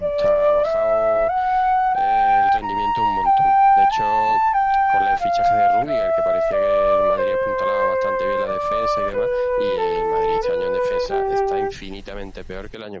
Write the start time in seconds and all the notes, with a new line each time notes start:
0.00 D5
0.64 E5
1.29 F#5
1.94 G5
2.61 A#5
3.25 G5
3.90 A5
4.53 G5
5.19 F5
5.86 E5
6.52 D5
7.17 C5
8.45 D5
9.12 B4
9.76 A4
10.41 B4
11.09 G4